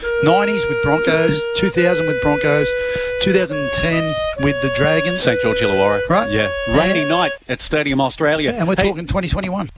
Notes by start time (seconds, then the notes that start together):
0.02 A#4
1.74 B4
3.49 C#5
3.91 D#5
4.36 C#5
5.22 B4
6.10 C#5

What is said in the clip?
90s with Broncos, 2000 with Broncos, 2010 with the Dragons. St George Illawarra, Right. Yeah, rainy night at Stadium Australia, And we're Hey, talking 2021.